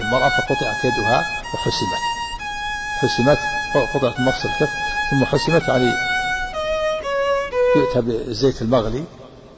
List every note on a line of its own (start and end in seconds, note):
0.00 0.47 F#5
0.47 1.42 G#5
1.43 2.38 A#5
2.38 4.15 G#5
4.15 4.39 F#5
4.39 5.34 G#5
5.34 5.46 A#5
5.48 5.60 G#5
5.60 6.53 F#5
6.53 7.00 D#5
7.03 7.50 C#5
7.51 7.98 B4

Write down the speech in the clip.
المرأة فقطعت يدها وحسمت. حسمت قطعت مفصل الكف ثم حسمت يعني يؤتى بالزيت المغلي